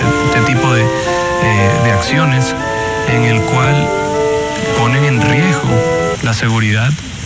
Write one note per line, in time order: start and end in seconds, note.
0.00 0.51 D4
0.00 0.51 F4
0.00 0.52 A4
0.00 0.54 F5
0.51 1.02 E4
0.51 1.04 G4
0.51 1.54 C5
0.51 0.78 G5
0.78 1.03 A#5
1.04 1.55 F4
1.04 2.07 F4
1.04 1.56 A5
1.54 2.07 A#3
1.54 2.04 D5
1.54 2.58 G5
2.04 2.58 C4
2.04 3.61 E4
2.04 2.30 C5
2.33 2.58 A#4
2.58 3.09 C#4
2.58 5.93 A4
2.58 3.07 A5
3.07 3.34 D3
3.07 4.09 F5
3.34 3.60 E3
3.61 3.86 F3
3.61 4.62 D4
3.86 4.12 G3
4.12 5.14 A3
4.12 5.14 E5
4.62 5.14 C#4
5.14 5.64 D3
5.14 5.39 D4
5.14 5.65 F#5
5.39 5.64 C#4
5.64 6.15 E3
5.64 6.15 B3
5.64 6.15 E5
5.93 6.15 G#4